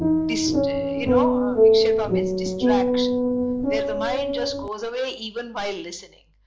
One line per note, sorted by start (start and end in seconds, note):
0.00 0.52 D#4
0.54 1.05 C#4
1.06 1.55 B3
1.55 2.06 A3
2.09 2.61 F#3
2.61 3.63 B3
3.63 4.66 C#4